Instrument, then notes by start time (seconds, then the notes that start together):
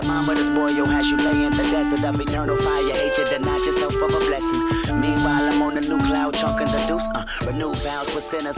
clarinet
0.00 D4
2.43 G4
2.91 C5
3.39 F#4
3.89 G4
4.35 E4
4.86 D4
5.83 C#4
6.30 A3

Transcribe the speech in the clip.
thermometers boil, yo, as you lay in the desert of eternal fire. Hate you, deny yourself of a blessing. Meanwhile, I'm on a new cloud, chunking the deuce. Uh, renew vows with sinners,